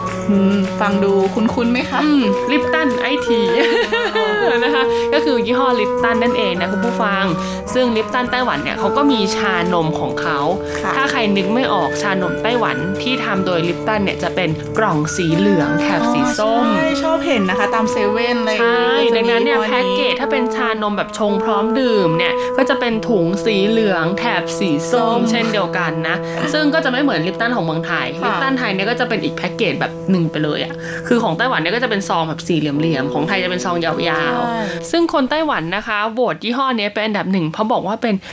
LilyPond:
\new Staff \with { instrumentName = "bassoon" } { \time 4/4 \tempo 4 = 55 fis2 b4 ais8 gis8 | ais4 b4 fis4 gis4 | a4 d2.~ | d2 d'4 cis'4 |
b4 ais4 b8 a8 gis8 a8 | b4 e2.~ | e1~ | e2 b,4 e4 | }